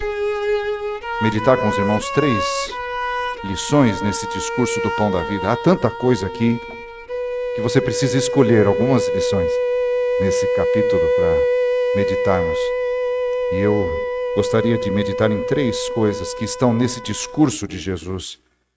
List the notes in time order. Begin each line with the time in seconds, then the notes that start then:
0.00 G#4
1.01 A#4
1.36 B4
2.00 C#5
2.70 B4
3.36 A#4
7.08 B4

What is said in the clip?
meditar com os irmãos três lições nesse discurso do pão da vida. Há tanta coisa aqui que você precisa escolher algumas lições nesse capítulo para meditarmos. E eu gostaria de meditar em três coisas que estão nesse discurso de Jesus,